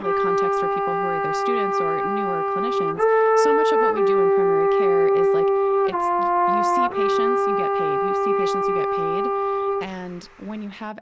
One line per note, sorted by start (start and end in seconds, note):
0.00 2.95 G4
2.97 3.95 A4
3.95 5.92 G4
5.92 6.90 F4
6.91 9.86 G4